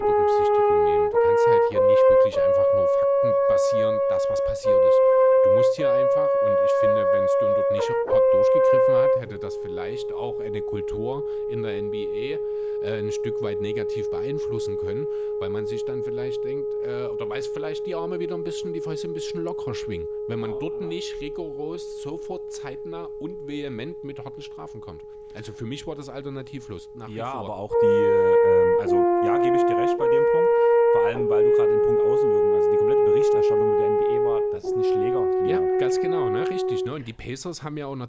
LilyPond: \new Staff \with { instrumentName = "horn" } { \time 4/4 \tempo 4 = 52 gis'4 ais'8 c''8 cis''2 | c''4 cis''4.~ cis''16 ais'16 c''4 | gis'1~ | gis'1~ |
gis'1~ | gis'1 | ais'4 f'4 ais'4 gis'4~ | gis'2 fis'2 | }